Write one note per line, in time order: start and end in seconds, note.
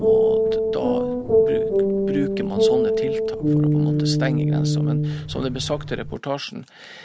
0.00 0.82 A3
0.82 1.25 B3
1.29 1.69 A3
1.69 2.55 G3
2.55 3.40 A3
3.40 5.12 D3